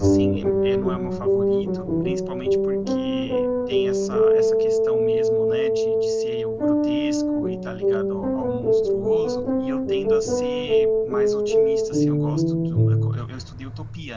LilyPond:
\new Staff \with { instrumentName = "tuba" } { \time 4/4 \tempo 4 = 146 g,4 g4 fis4 g4 | fis8 e8 fis4 g4 c'4 | b4 g4 a2~ | a1 |
d'2 fis4 g4 | c'8 b8 a8 g8 a8 b8 c'4 | g8 a8 b4 a4 gis4 | a4 d4 e4 a,4 | }